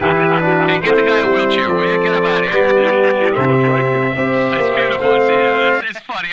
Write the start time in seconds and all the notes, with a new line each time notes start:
0.00 E3 E4 G4 B4
0.39 D4 F#4
0.81 A3 C4 E4 C5
1.23 G3
1.66 F3 A4 D5
2.51 G3 B3 G4
3.32 C3 C4 E5
4.15 C4 G4 C5
4.57 A#3
4.99 A3 C4 F5